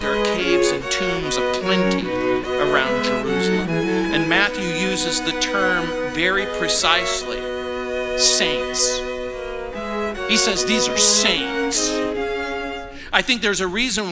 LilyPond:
<<
  \new Staff \with { instrumentName = "violin" } { \time 4/4 \tempo 4 = 148 dis''4 cis''4 fis''4 dis''4 | cis''4 b'4 dis''4 e''4 | fis''4 gis''2 fis''4~ | fis''2.~ fis''8. dis''16~ |
dis''8. e''4 dis''2~ dis''16~ | dis''1 | e''4 fis''4 dis''4. e''8 | fis''4 dis''4 f''2 | }
  \new Staff \with { instrumentName = "violin" } { \time 4/4 b'4 gis'4 cis''4 b'4 | ais'4 fis'4 b'2 | a'4 gis'8 a'8 b'2~ | b'1~ |
b'8. cis''4 b'2~ b'16~ | b'1~ | b'4 cis''4 b'2 | ais'4 gis'2. | }
  \new Staff \with { instrumentName = "viola" } { \time 4/4 gis'4 f'4 fis'2~ | fis'8 cis'8 dis'4 fis'4 b4 | cis'8 dis'8 e'2 dis'4~ | dis'2.~ dis'8. gis'16~ |
gis'8. fis'2.~ fis'16~ | fis'1 | gis'4 fis'2 gis'4 | cis'4 dis'4 cis'2 | }
  \new Staff \with { instrumentName = "cello" } { \time 4/4 gis4 cis'8 b8 ais4 b4 | fis4 b,4 b8 a8 gis4 | fis4 e8 fis8 gis8 a8 b4~ | b1~ |
b8. ais4 b2~ b16~ | b2. ais4 | gis4 ais4 b4 gis4 | ais4 c'4 cis'2 | }
>>